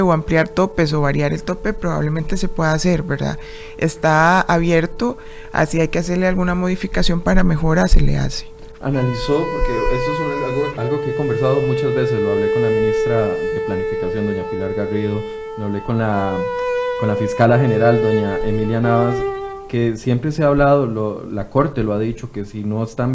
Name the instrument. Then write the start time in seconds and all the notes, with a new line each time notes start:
violin
0.00 A4
8.94 B4
10.77 A4
16.12 B4
17.45 A4
18.80 G4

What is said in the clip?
o ampliar topes o variar el tope, probablemente se pueda hacer, ¿verdad? Está abierto, así hay que hacerle alguna modificación para mejora, se le hace. Analizó, porque eso es un- algo, algo que he conversado muchas veces, lo hablé con la ministra de Planificación, doña Pilar Garrido, lo hablé con la, con la fiscala general, doña Emilia Navas, que siempre se ha hablado, lo- la Corte lo ha dicho, que si no están